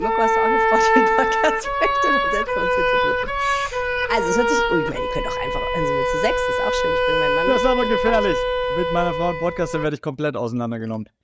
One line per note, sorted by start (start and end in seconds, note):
0.00 1.63 A4
1.63 2.45 C#5
2.46 3.26 B4
3.26 3.67 C#5
3.71 4.08 B4
4.08 4.90 A#4
4.94 9.87 B4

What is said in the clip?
Mirko, hast du auch eine Frau, die einen Podcast möchte? Dann setzen wir uns hier zu dritt. Also es hört sich, oh, ich meine, die können doch einfach, dann sind wir zu sechs, ist auch schön. Ich bringe meinen Mann. Das ist aber gefährlich. Mit meiner Frau im Podcast, dann werde ich komplett auseinandergenommen.